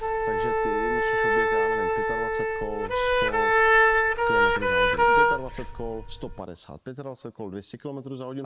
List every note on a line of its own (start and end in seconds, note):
0.00 2.89 A4
2.89 3.31 B4
3.32 4.15 A4
4.17 4.59 A#4
4.61 4.97 B4
4.97 5.38 A#4